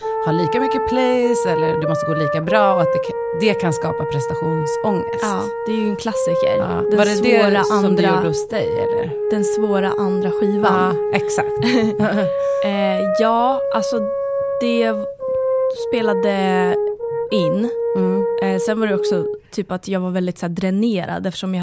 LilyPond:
\new Staff \with { instrumentName = "horn" } { \time 4/4 \tempo 4 = 99 a'2 ais'4 d''4 | c''4 ais'2.~ | ais'2 c''4 gis'4~ | gis'2 ais'4 gis'4~ |
gis'1 | cis''4 dis''4 cis''2~ | cis''4 c''4 ais'4 gis'4 | ais'8 c''8 ais'2 gis'4 | }